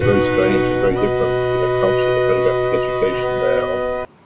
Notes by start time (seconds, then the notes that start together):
0.00 B2 D#4 F#4 B4
0.91 F#4 B4 D#5
3.14 B3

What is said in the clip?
a very strange and very different you know, culture to photographic education now.